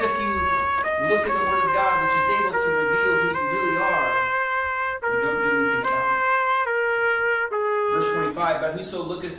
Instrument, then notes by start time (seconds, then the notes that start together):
trumpet
0.00 C#5
0.83 D#5
1.27 C#5
1.67 C5
2.52 A#4
3.33 C5
5.02 A#4
5.83 C5
6.66 A#4
7.51 G#4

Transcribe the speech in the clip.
if you look in the Word of God, which is able to reveal who you really are, and don't do anything about it. Verse 25, But whoso looketh